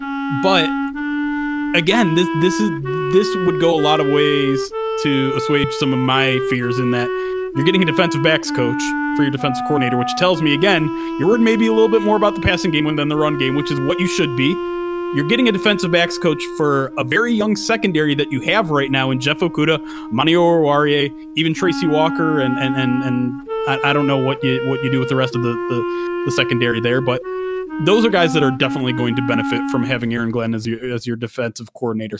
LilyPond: \new Staff \with { instrumentName = "clarinet" } { \time 4/4 \tempo 4 = 64 cis'4 d'4 e'4 fis'4 | g'4 a'4. g'8 fis'4 | e'4 d'4 b4 e'4~ | e'2 f'2~ |
f'2 dis'2~ | dis'2. cis'4~ | cis'4 a'4 ais'4 f'4~ | f'4 fis'8 dis'8 c'8 cis'16 dis'16 cis'4 | }